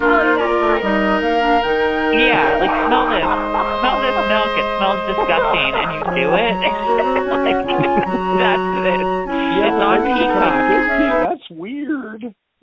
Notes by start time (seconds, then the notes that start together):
0.00 A#3 D4 F4 A#4
0.18 D#4 C5
0.37 F4 A#4 D5
0.60 A3
0.81 G3 D#4 D#5
1.21 A#3 F5
1.39 D4
1.62 D#3 D#4 G5
3.21 G#3 C5 D#5
3.62 G#4
6.03 F3 C#5 G#5
6.43 F#3 A#5
6.65 G#3
6.83 A#3 F#4
7.03 C4
7.25 C#4 G#5
7.43 F#5
7.63 C#3 F4 G#5
8.05 F#3 F#4 A#5
9.24 C#4 E4 G#5
9.65 A3 F#5
10.03 B3 D#4 B4
10.28 A4
10.46 C4 G#4 G#5
10.87 C#4 E5
11.08 B3 D#4